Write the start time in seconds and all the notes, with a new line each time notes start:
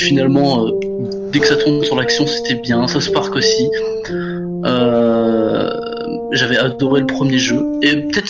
0.00 F3
0.67 G3
1.37 A3
2.01 A#3
2.70 F3
3.06 G3
3.38 A3
4.08 F3
4.77 A#3
6.81 C4
7.47 D4